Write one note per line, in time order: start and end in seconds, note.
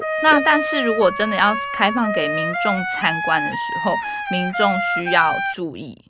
0.00 1.00 D#5
1.00 2.01 C#5
2.02 2.53 D#5
2.53 2.76 F5
2.76 3.01 F#5
3.01 3.52 G#5
3.52 4.02 A#5
4.02 4.26 G#5
4.26 4.51 G5
4.52 5.03 F5
5.05 5.54 G5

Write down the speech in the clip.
嗯、那但是如果真的要开放给民众参观的时候，民众需要注意。